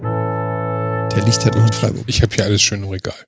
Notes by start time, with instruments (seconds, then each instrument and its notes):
0.00 tuba A2, trombone E3, horn C#4, trumpet A4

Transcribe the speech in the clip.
Der liegt halt noch in Freiburg. Ich habe hier alles schön im Regal.